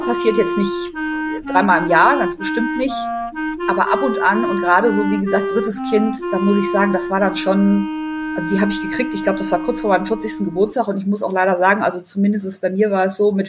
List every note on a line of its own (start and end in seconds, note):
0.00 0.92 F4
0.92 1.40 D#4
1.43 1.67 C#4
1.67 1.88 D#4
1.88 2.36 F4
2.36 2.84 D#4
2.85 3.32 A#3
3.32 3.56 D#4
3.56 3.80 F4
3.83 4.29 G4
4.29 4.77 F4
4.79 5.23 D4
5.23 5.70 G4
5.72 6.18 C4
6.18 7.14 F4
7.16 10.73 D#4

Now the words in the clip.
Passiert jetzt nicht dreimal im Jahr, ganz bestimmt nicht aber ab und an und gerade so, wie gesagt, drittes Kind, da muss ich sagen, das war dann schon, also die habe ich gekriegt, ich glaube, das war kurz vor meinem 40. Geburtstag und ich muss auch leider sagen, also zumindest bei mir war es so, mit